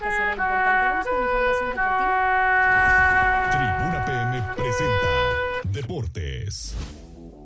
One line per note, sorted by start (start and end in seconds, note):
0.00 0.35 G#4
0.37 1.05 F#4
1.05 1.75 B4
1.75 4.56 F#4
4.56 5.62 B4